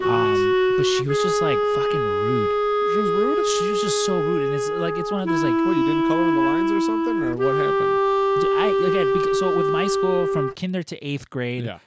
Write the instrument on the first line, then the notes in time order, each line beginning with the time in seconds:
clarinet
0.00 F#4
1.05 G#4
5.24 E4
7.37 G4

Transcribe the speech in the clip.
nice. um, but she was just like fucking rude. She was rude. She was just so rude, and it's like it's one of those like Well, you didn't color in the lines or something, or what happened? I again because so with my school from kinder to eighth grade, Yeah.